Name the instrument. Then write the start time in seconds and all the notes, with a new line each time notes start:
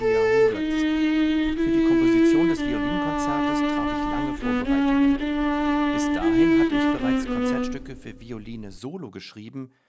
viola
0.00 A4
0.53 D#4
1.56 E4
2.57 D4
4.42 B3
4.65 C#4
5.20 D4
6.21 E4
6.71 D4
6.99 C4
7.26 B3